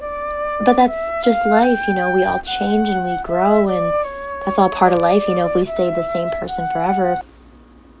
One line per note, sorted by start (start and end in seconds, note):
0.00 0.80 D5
0.86 1.23 E5
1.23 1.61 F5
1.61 2.41 G5
2.45 3.25 F#5
3.26 3.66 E5
3.67 4.03 D5
4.03 4.83 C#5
4.83 5.63 D5
5.65 6.45 E5
6.45 7.21 F#5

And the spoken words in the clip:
But that's just life, you know, we all change and we grow, and that's all part of life. You know, if we stayed the same person forever,